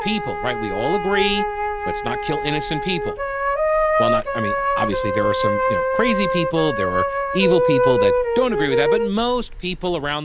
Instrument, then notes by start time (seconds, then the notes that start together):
flute
0.00 G#4
3.17 C#5
3.56 D#5
4.25 C#5
4.91 C5
6.54 C#5
7.39 B4
8.23 A#4
8.48 G#4
8.69 A#4